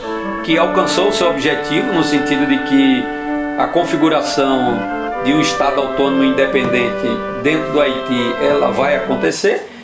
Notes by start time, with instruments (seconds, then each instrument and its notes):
0.00 bassoon A3, clarinet E4, oboe A4, flute C#5
0.22 bassoon G3
0.36 bassoon A3
0.47 bassoon F#3, clarinet D4, flute D5
0.91 bassoon A3, flute E5
1.16 clarinet C#4
1.38 bassoon D3, clarinet D4, flute F#5
3.24 bassoon D4
3.71 bassoon C#4, clarinet E4, flute E5
4.17 bassoon D4, clarinet D4, flute F5
4.65 bassoon G3, oboe B4
4.87 bassoon A3, oboe C5
5.10 bassoon B3, clarinet G4, oboe D5
5.60 bassoon C4, flute E5
5.80 oboe C5
6.02 bassoon F3, clarinet A4, flute D5
6.49 bassoon G3, clarinet G4, oboe B4
7.43 bassoon C4, oboe C5, flute E5
8.14 bassoon B3
8.36 bassoon A3, clarinet A4
8.59 bassoon G3
8.81 bassoon F#3
9.04 bassoon G3, oboe B4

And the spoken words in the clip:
que alcançou o seu objetivo, no sentido de que a configuração de um Estado autônomo independente dentro do Haiti, ela vai acontecer